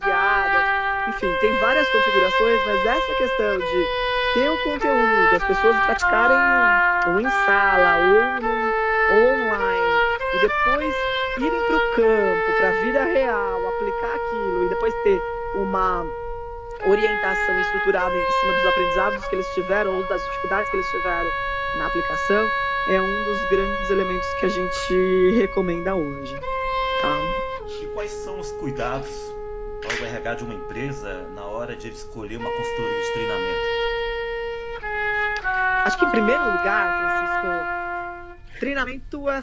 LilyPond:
\new Staff \with { instrumentName = "oboe" } { \time 4/4 \tempo 4 = 50 g'4 c''2 b'4 | a'8 g'8 f'4 g'4 a'4 | ais'8 c''16 d''16 c''8 ais'8 a'4 ais'4~ | ais'2 gis'4 c''4 |
cis''1~ | cis''2 c''4 gis'4~ | gis'2. ais'4~ | ais'4 gis'8 fis'8 f'2 | }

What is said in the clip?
guiadas. Enfim, tem várias configurações, mas essa questão de ter o conteúdo, as pessoas praticarem ou em sala ou, num, ou online, e depois irem para o campo, para a vida real, aplicar aquilo e depois ter uma orientação estruturada em cima dos aprendizados que eles tiveram ou das dificuldades que eles tiveram na aplicação, é um dos grandes elementos que a gente recomenda hoje. Tá? E quais são os cuidados para o RH de uma empresa na hora de escolher uma consultoria de treinamento? Acho que, em primeiro lugar, Francisco, treinamento é